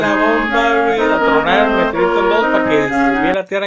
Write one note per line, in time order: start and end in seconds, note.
0.00 0.47 G#3
0.00 0.46 D#4
0.00 0.96 G#4
0.00 0.48 C5
0.47 0.95 C#4
0.47 0.96 C#4
0.47 0.97 F5
0.96 1.19 C4
0.96 1.19 D#4
0.96 1.45 A#4
0.96 1.45 D#5
1.19 1.43 A#3
1.19 1.43 C#4
1.45 1.93 A3
1.45 1.93 C4
1.45 1.94 C5
1.45 1.67 F5
1.67 1.91 D#5
1.91 2.41 A#3
1.91 2.39 F4
1.91 2.64 A#4
1.91 2.39 C#5
2.39 2.89 C4
2.39 2.86 D#4
2.39 2.87 D#5
2.64 3.34 G#4
2.86 3.10 C#4
2.86 3.34 C#4
2.86 3.12 F5
3.12 3.34 D#4
3.12 3.34 F#5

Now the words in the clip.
la bomba, güey, a tronar el meteorito en dos para que se desvíe la Tierra